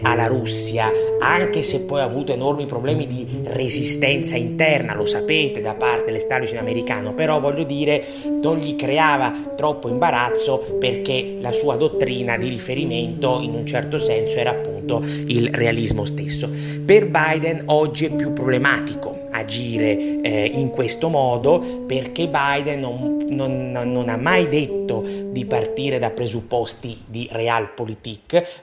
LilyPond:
\new Staff \with { instrumentName = "tuba" } { \time 4/4 \tempo 4 = 73 a,4 a8 gis8 fis4 cis8 b,8 | cis8 d8 e4 gis4 a4 | b4 cis'4 d'4. cis'8 | b8 a8 g4 a8 g8 fis8 e8 |
d4 a4 d2~ | d2 d'4 cis'4 | d'4 ais4 b4 cis'4 | d'8 cis'8 b8 a8 g4 a4 | }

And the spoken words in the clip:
alla Russia, anche se poi ha avuto enormi problemi di resistenza interna, lo sapete, da parte dell'establishment americano, però voglio dire, non gli creava troppo imbarazzo perché la sua dottrina di riferimento in un certo senso era appunto il realismo stesso. Per Biden oggi è più problematico agire eh, in questo modo perché Biden non, non, non ha mai detto di partire da presupposti di realpolitik,